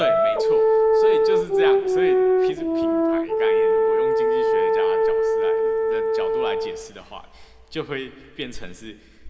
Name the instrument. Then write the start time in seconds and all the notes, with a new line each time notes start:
horn
0.00 E5
0.36 A4
1.48 G4
1.81 F#4
2.56 E4
3.28 A4